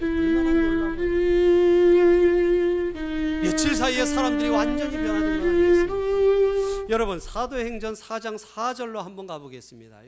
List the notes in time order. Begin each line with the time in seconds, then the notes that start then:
0.00 E4
0.97 F4
2.94 D#4
3.95 D4
4.92 D#4
5.41 F4
5.87 G4